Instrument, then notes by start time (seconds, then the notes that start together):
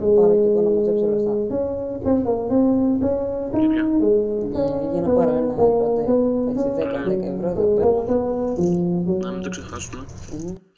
tuba
0.00 G#3
1.50 C#4
2.04 C4
2.25 A#3
2.49 C4
3.01 C#4
3.53 D#4
4.00 G#3
4.54 C#4
5.05 B3
5.57 A#3
6.06 B3
6.55 C#4
7.04 F#3
7.56 G#3
7.82 A#3
8.07 B3
8.57 F3
9.06 F#3